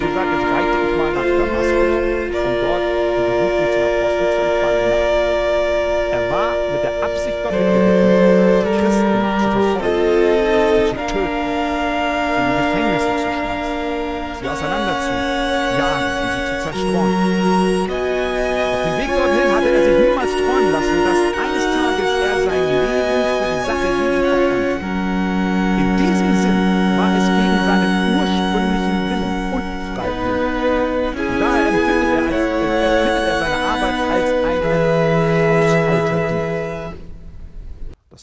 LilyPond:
<<
  \new Staff \with { instrumentName = "violin" } { \time 4/4 \tempo 4 = 52 ais'4 c''4 d''2~ | d''1~ | d''8 dis''4 f''2~ f''8~ | f''8 fis''2 ais''4 gis''8~ |
gis''4. ais''4 fis''4 gis''8~ | gis''4 fis''2.~ | fis''2. gis''4 | fis''2 e''2 | }
  \new Staff \with { instrumentName = "violin" } { \time 4/4 f'2 ais'2~ | ais'2~ ais'8 c''4 ais'8~ | ais'8 a'4 ais'2~ ais'8~ | ais'8 cis''2 ais'4 dis''8~ |
dis''8 cis''8 b'8 ais'2 dis''8~ | dis''8 cis''4 ais'2~ ais'8~ | ais'2 b'4 gis'4 | cis''4 b'2. | }
  \new Staff \with { instrumentName = "viola" } { \time 4/4 d'4 f'2.~ | f'2~ f'8 a'4. | g'8 f'8 dis'8 d'2~ d'8~ | d'8 cis'2 fis'4.~ |
fis'8 f'4 fis'8 f'8 fis'4.~ | fis'8 f'4 cis'2~ cis'8~ | cis'2 dis'4 e'4~ | e'4 dis'4 gis'2 | }
  \new Staff \with { instrumentName = "cello" } { \time 4/4 ais4 a4 ais2~ | ais2~ ais8 fis4 g8~ | g8 c'4 ais2~ ais8~ | ais2~ ais8 fis4 b8~ |
b8 cis'4 d'4 dis'8 ais8 b8~ | b8 cis'4 fis2~ fis8~ | fis2 b4 cis'8 b8 | a4 b4 e2 | }
>>